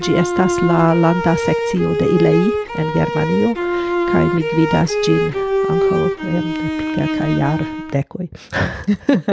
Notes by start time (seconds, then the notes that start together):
0.00 F4
0.88 A#4
1.77 G#4
2.68 A#4
3.55 F4
4.40 A#4
4.87 G#4
5.33 G4
6.18 D#4